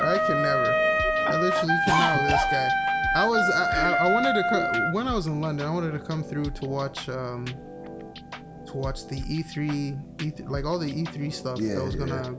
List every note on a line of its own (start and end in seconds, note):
0.00 1.64 D#5
1.67 3.31 G5
3.33 4.96 F5
4.96 10.05 G5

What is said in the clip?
I can never. I literally cannot with this guy. I was. I, I, I wanted to co- when I was in London. I wanted to come through to watch. Um, to watch the E3, E3 like all the E3 stuff Yeah, that was gonna yeah.